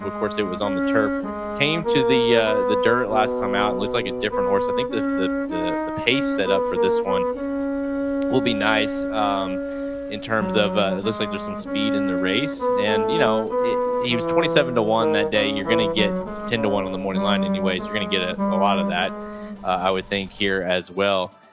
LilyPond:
\new Staff \with { instrumentName = "bassoon" } { \time 4/4 \tempo 4 = 98 gis4 cis'4 gis4 ais4 | b4 b,2 b4 | cis'4 dis'4 cis'8 b8 ais8 b8 | cis'1~ |
cis'4 fis4 gis4 cis'4~ | cis'8 b8 a4 b4 e4~ | e8 dis8 cis8 e8 fis8 gis8 cis4 | g4 gis4 g4 gis4 | }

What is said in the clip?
Of course, it was on the turf came to the uh, the dirt last time out and looked like a different horse. I think the the the, the pace set up for this one will be nice. Um, in terms of uh, it looks like there's some speed in the race. And you know it, he was 27 to 1 that day. You're going to get 10 to 1 on the morning line anyways. You're going to get a, a, lot of that uh, i would think here as well.